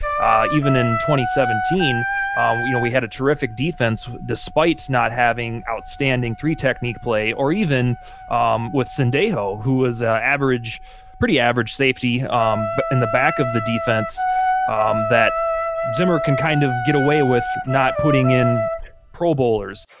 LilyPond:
\new Staff \with { instrumentName = "flute" } { \time 4/4 \tempo 4 = 102 d''4 e''4 fis''4 g''4~ | g''4 fis''2.~ | fis''1~ | fis''1~ |
fis''1~ | fis''4 e''2. | fis''4 e''2. | fis''2 e''8 d''8 e''4 | }